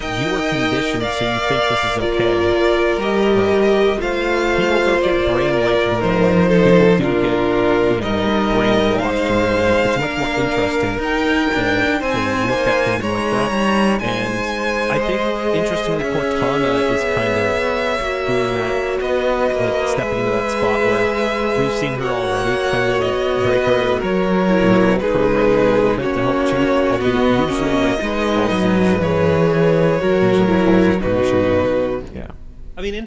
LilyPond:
<<
  \new Staff \with { instrumentName = "violin" } { \time 4/4 \tempo 4 = 60 g''4 f''4 d''4 dis''4 | f''4 d''4 c''4 ais'4 | dis''4 f''2 g''4 | gis''4 ais''4 gis''4 dis''4 |
e''2. dis''4 | e''2 fis''4 dis''4 | cis''4 b'4 cis''4 dis''4~ | dis''4 cis''2 b'4 | }
  \new Staff \with { instrumentName = "violin" } { \time 4/4 dis''4 d''4 ais'2 | c''4. ais'4 a'8 f'4 | ais'4 c''4 ais'2 | c''4 cis''4 c''2 |
cis''2. b'4~ | b'2 cis''4. b'8 | ais'4 gis'4 fis'2 | b'2 ais'4 fis'4 | }
  \new Staff \with { instrumentName = "viola" } { \time 4/4 ais'2 f'4 g'4 | f'2 dis'4 d'4 | dis'2 d'4 dis'4~ | dis'2. gis'4~ |
gis'2 fis'2 | gis'2 fis'2~ | fis'8 e'8 dis'4 cis'4 b8 cis'8 | dis'4 gis'4 fis'8 e'8 dis'4 | }
  \new Staff \with { instrumentName = "cello" } { \time 4/4 dis'4 ais2 g4 | a4 ais4 f4 ais,4 | g4 gis4 ais4 dis'8 d'8 | c'8 ais8 gis8 g8 gis2 |
cis'4 b4 ais4 b8 ais8 | gis2 ais4 b4 | fis4 gis4 ais4 b8 ais8 | gis8 fis8 e4 fis4 b,4 | }
>>